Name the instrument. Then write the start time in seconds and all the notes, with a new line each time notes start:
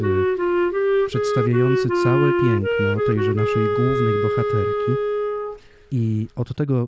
clarinet
0.00 F#4
0.36 F4
0.71 G4
1.11 G#4
1.50 F#4
1.87 F4
2.61 A#4
2.96 G#4
3.15 F#4
3.34 G#4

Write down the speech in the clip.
y, przedstawiający całe piękno tejże naszej głównej bohaterki. I od tego